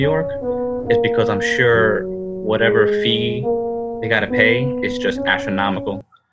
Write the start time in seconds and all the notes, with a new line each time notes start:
0.00 C#4
0.41 B3
0.86 A#3
1.73 F#3
2.58 G#3
3.42 A#3
4.29 B3
5.15 C#4